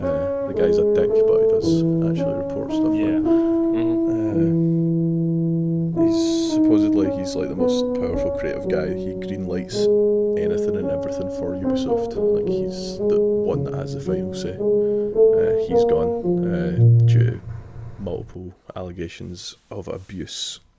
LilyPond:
\new Staff \with { instrumentName = "tuba" } { \time 4/4 \tempo 4 = 111 cis'4 gis4 a4 e4 | cis'4 dis'4 e'2 | e2. e'4 | dis'4 cis'4 b4 cis'4 |
fis2 gis2 | cis'4. c'8 ais8 gis8 fis4 | gis4 cis4 fis4 gis4 | a4 ais4 f4 ais,4 | }